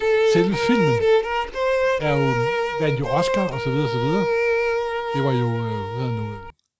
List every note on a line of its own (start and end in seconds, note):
0.00 0.49 A4
0.51 1.00 A#4
1.00 1.22 A4
1.22 1.47 A#4
1.54 2.00 C5
2.00 3.00 A#4
3.04 3.51 C5
3.51 6.50 A#4